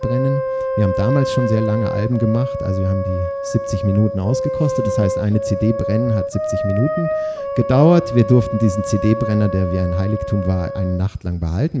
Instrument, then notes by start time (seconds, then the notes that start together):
horn
0.00 C5
2.11 C#5
4.22 C5
5.30 C#5
6.32 D#5
7.36 C#5